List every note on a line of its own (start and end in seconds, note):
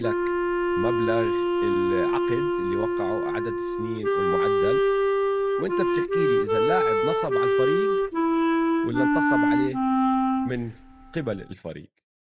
0.00 4.02 F4
4.02 5.64 G4
5.66 6.07 F4
6.07 6.45 G4
6.45 7.26 A4
7.28 8.09 G4
8.12 8.91 E4
8.91 9.70 D4
9.70 10.51 C4